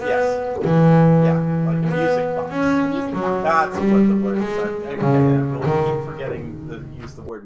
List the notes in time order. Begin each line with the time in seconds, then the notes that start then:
0.00 B3
0.64 E3
1.89 B3
2.50 C#4
3.13 F#3
3.78 G3
4.39 G#3
5.01 C#3
5.65 D#3